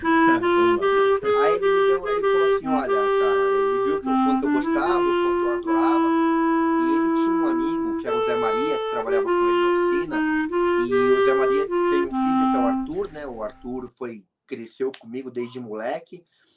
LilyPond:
\new Staff \with { instrumentName = "clarinet" } { \time 4/4 \tempo 4 = 149 e'4 f'4 g'4 gis'4 | g'4 gis'8 g'4 c'8 g'4~ | g'2 c'4 d'8 e'8 | f'2 e'2~ |
e'1 | a'2~ a'8 g'8 f'4~ | f'4 dis'4 f'4 g'4~ | g'4 f'4 c'2 | }